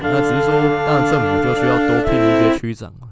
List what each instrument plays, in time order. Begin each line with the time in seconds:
0.00 cello D3, viola D4, horn A4, clarinet F5
1.56 cello D4
2.03 cello C4, viola E4, clarinet E5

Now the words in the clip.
那只是说，当然政府就需要多聘一些区长，